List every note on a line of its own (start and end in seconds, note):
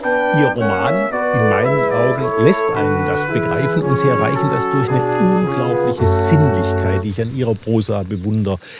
0.00 0.57 B3
0.00 0.56 D4
0.00 0.54 B4
0.00 0.56 G5
0.57 1.11 A#3
0.57 1.11 C#4
0.57 1.11 C#5
0.57 0.86 F#5
0.86 1.11 E5
1.11 1.38 B3
1.11 1.63 F#4
1.11 2.17 B4
1.11 1.64 D5
1.38 1.64 A3
1.63 2.18 G#3
1.63 2.71 E4
1.63 1.90 E5
1.90 2.17 D5
2.17 2.73 A3
2.17 3.25 A4
2.17 2.75 C#5
2.74 3.27 D3
2.74 3.28 F#4
2.74 3.83 B4
3.27 3.81 E3
3.27 3.80 E4
3.27 4.34 G#4
3.80 4.35 F3
3.80 4.88 C#4
3.80 4.34 C#5
4.34 4.88 F#3
4.34 5.42 F#4
4.34 4.87 A4
4.87 5.42 B2
4.87 5.44 D4
4.87 5.95 G#4
5.42 5.97 C#3
5.42 5.68 C#4
5.42 5.99 F4
5.68 5.95 B3
5.98 7.06 F#2
5.98 7.06 A3
5.98 7.07 C#4
5.98 7.06 F#4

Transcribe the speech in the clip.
Ihr Roman in meinen Augen lässt einen das begreifen und Sie erreichen das durch eine unglaubliche Sinnlichkeit, die ich an Ihrer Prosa bewundere.